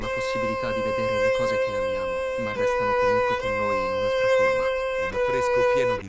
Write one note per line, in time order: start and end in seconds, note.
0.02 2.56 C5
2.56 3.40 B4
3.40 5.12 C5
5.12 5.98 B4